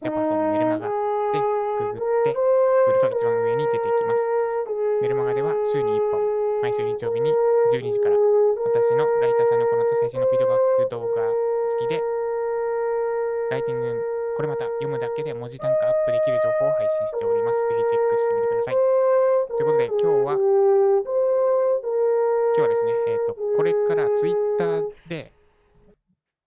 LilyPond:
\new Staff \with { instrumentName = "horn" } { \time 4/4 \tempo 4 = 77 dis'4 gis'4. ais'8 c''4 | ais'2 gis'2~ | gis'4 ais'4 gis'4 ais'4~ | ais'4 c''4 ais'2~ |
ais'1 | dis''2 ais'2 | c''4 ais'8 gis'8 g'4 c''4 | ais'2 gis'2 | }